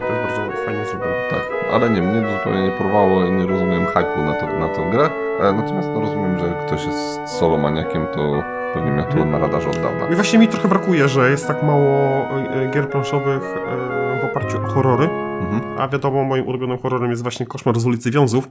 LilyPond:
<<
  \new Staff \with { instrumentName = "trumpet" } { \time 4/4 \tempo 4 = 121 b'4 cis''4 dis''4 e''4 | fis''8 e''8 dis''2 e''4 | fis''4 e''2 fis''4~ | fis''1~ |
fis''8. d''4 dis''8 e''4.~ e''16~ | e''2. fis''4~ | fis''2 f''4 dis''8 f''16 fis''16 | f''4 dis''8 cis''2~ cis''8 | }
  \new Staff \with { instrumentName = "horn" } { \time 4/4 fis'2 b'2 | cis''4 b'2. | d''4 b'4 a'2~ | a'2~ a'8. b'4 cis''16~ |
cis''8. b'2.~ b'16~ | b'1~ | b'4 gis'2 ais'4 | gis'4 fis'8 f'2~ f'8 | }
  \new Staff \with { instrumentName = "trombone" } { \time 4/4 dis'4 fis'2 gis'4 | fis'2. e'4 | d'2 cis'4 d'4~ | d'2.~ d'8. cis'16~ |
cis'8. fis'2 gis'4~ gis'16~ | gis'2. dis'4~ | dis'2 cis'2~ | cis'8 ais8 c'4 gis2 | }
  \new Staff \with { instrumentName = "tuba" } { \time 4/4 b4 ais4 b4 ais8 gis8 | ais4 b4 a4 gis4 | a4 g4 a4 d4~ | d4.~ d16 d'4 b4 ais16~ |
ais8. b4 b,4 e4~ e16~ | e2. b4~ | b4 c'4 cis'4 fis4 | gis4 gis,4 cis2 | }
>>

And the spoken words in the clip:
tak, to jest bardzo fajnie zrobione. Tak, ale nie, mnie zupełnie nie porwało i nie rozumiem hype'u na, to, na tę grę. E, natomiast no, rozumiem, że ktoś jest solomaniakiem, to pewnie miał to Mhm. na radarze od dawna. Mi właśnie mi trochę brakuje, że jest tak mało e, gier planszowych w oparciu o horrory, Mhm. a wiadomo, moim ulubionym horrorem jest właśnie Koszmar z ulicy Wiązów.